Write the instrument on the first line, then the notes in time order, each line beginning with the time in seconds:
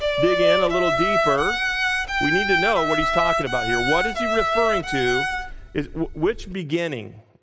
violin
0.00 D5
0.70 E5
1.37 F#5
2.08 G5
2.75 E5
3.46 F#5
4.14 E5
4.82 F#5